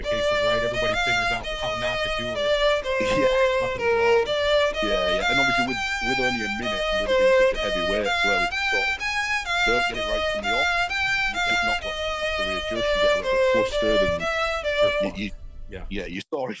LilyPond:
\new Staff \with { instrumentName = "violin" } { \time 4/4 \tempo 4 = 127 d''4. dis''8 f''4 dis''4~ | dis''4 d''4 c''2 | ais'4 d''4 dis''4 f''4 | g''2 dis''4 c''4 |
dis''4 f''4 g''4 gis''4 | f''4 dis''4 f''4 g''4 | f''4 dis''2 d''4 | c''4 d''4 e''4 d''4 | }